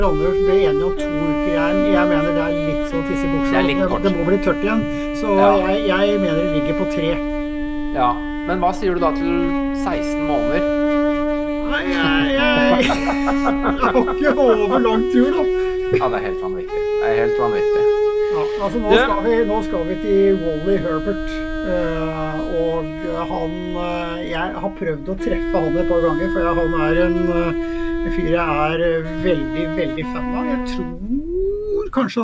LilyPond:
\new Staff \with { instrumentName = "viola" } { \time 4/4 \tempo 4 = 62 g'4 d'2 cis'4 | d'1~ | d'4~ d'16 cis'4 d'4.~ d'16~ | d'16 cis'8 b8 cis'4 fis'4.~ fis'16~ |
fis'4~ fis'16 gis'2 dis'8.~ | dis'1~ | dis'2 e'2~ | e'2 dis'4 b4 | }